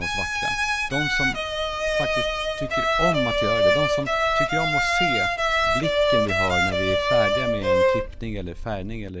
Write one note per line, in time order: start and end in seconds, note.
0.00 0.90 G#5
0.90 1.34 F#5
1.34 2.68 D#5
2.70 3.13 E5
3.13 4.03 D5
4.06 4.48 E5
4.48 5.37 F5
5.37 5.82 E5
5.82 6.27 D5
6.28 6.49 E5
6.49 6.71 F5
6.71 7.60 D5
7.62 8.06 C5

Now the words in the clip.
oss vackra. De som faktiskt tycker om att göra det. De som tycker om att se blicken vi har när vi är färdiga med en klippning eller färgning eller,